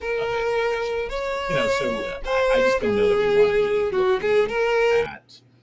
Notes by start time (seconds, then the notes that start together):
0.01 A#4
1.09 C#5
2.24 C5
2.81 G#4
3.92 F#4
4.21 G#4
4.48 A#4